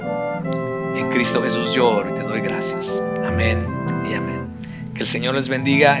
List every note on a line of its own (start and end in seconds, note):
0.00 0.42 B3
0.00 0.43 D4
0.00 0.42 D5
0.00 0.41 F5
0.42 1.23 C4
0.42 2.84 C4
0.42 1.23 G4
0.42 1.24 E5
1.24 2.06 F3
1.24 2.04 A4
1.24 1.65 D5
1.65 1.84 E5
1.84 2.04 F5
2.04 2.46 G3
2.04 3.26 G4
2.04 2.85 E5
2.47 2.87 F3
2.84 3.27 G3
2.84 3.65 B3
2.84 3.67 D5
3.26 3.64 F2
3.26 3.66 F4
3.64 4.45 C3
3.64 4.48 G3
3.64 4.47 E4
3.64 4.48 C5